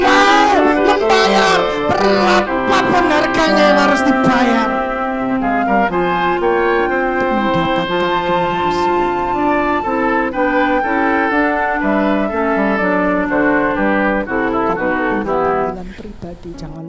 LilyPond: <<
  \new Staff \with { instrumentName = "flute" } { \time 4/4 \tempo 4 = 122 g''4 fis''4 e''4 d''4~ | d''4 c''2 d''4 | e''2. f''4 | gis''4 g''2. |
a''1~ | a''4 g''2 fis''4 | e''2 d''4 c''4 | b'4 a'4 b'8 a'8 g'4 | }
  \new Staff \with { instrumentName = "oboe" } { \time 4/4 b'4 a'8 b'8 c''2 | b'4 g'2.~ | g'2. gis'8 ais'8 | c''4 cis''4 c''2~ |
c''2. d''4 | a'4 b'4 a'2 | b'4 a'2 fis'4 | g'4 fis'8 e'8 fis'4 e'4 | }
  \new Staff \with { instrumentName = "clarinet" } { \time 4/4 d'8 e'8 fis'8 g'8 a'2 | g'8 f'8 e'2 b4 | c'1 | f'2. e'4 |
f'1 | e'4 d'4 e'4 d'4~ | d'4 cis'4 d'2~ | d'4 e'4 dis'4 b4 | }
  \new Staff \with { instrumentName = "bassoon" } { \time 4/4 b8 cis'8 d'4 a8 g8 f8 d8 | g4 c2 g4 | c'2. gis8 g8 | f4 ais4 c'2 |
f2 f'4 d'4 | c'4 b4 cis'4 d'4 | g4 a8 g8 fis4 d4 | g4 c4 b,4 e4 | }
>>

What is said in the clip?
mau membayar berapapun harganya yang harus dibayar mendapatkan generasi itu. Kamu punya panggilan pribadi, jangan